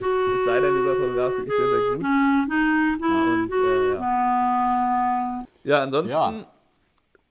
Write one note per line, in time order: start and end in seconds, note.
0.00 1.47 F#4
1.47 1.96 G#4
2.00 2.47 C#4
2.47 2.96 D#4
2.99 3.48 E4
3.48 3.97 F#4
3.97 5.45 B3